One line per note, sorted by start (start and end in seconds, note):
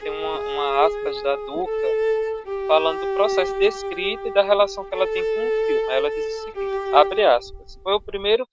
0.00 1.63 G#4
1.63 2.44 A4
2.44 4.90 G4
4.90 6.53 A4
6.53 7.35 G4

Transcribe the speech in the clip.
tem uma, uma aspas da Duca falando do processo de escrita e da relação que ela tem com o filme. Ela diz o seguinte, abre aspas, foi o primeiro